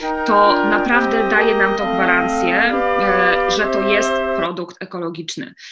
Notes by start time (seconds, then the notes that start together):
0.00 D#4 A#4 G5
0.43 D4 F4
0.87 C4 G4 D#5
1.35 A#3
1.78 A3 C4 F5
2.67 B3 G4 D5
3.58 C4 C5 E5